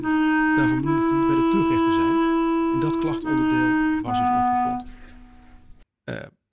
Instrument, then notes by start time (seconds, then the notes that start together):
clarinet
0.00 D#4
0.83 E4
3.21 D#4
4.03 B3